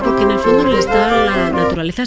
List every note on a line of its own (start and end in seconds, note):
0.00 0.43 C4
0.00 0.46 E4
0.00 0.43 G4
0.00 0.86 C5
0.43 0.66 F3
0.43 0.90 C4
0.43 0.65 A4
0.70 0.88 G3
0.70 0.87 A#4
0.86 1.10 A3
0.86 1.11 A4
0.86 1.08 C5
0.86 1.29 F5
1.09 1.32 B3
1.09 1.52 G4
1.09 1.29 D5
1.29 1.75 C4
1.29 1.51 C5
1.29 1.52 E5
1.52 1.73 F4
1.52 1.75 A#4
1.52 1.74 D5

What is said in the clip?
porque en el fondo en el estado de la naturaleza